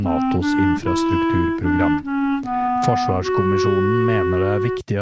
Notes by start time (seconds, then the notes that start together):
0.00 C4
0.38 D4
0.83 E4
1.60 D4
2.02 C#4
2.41 B3
3.21 F#4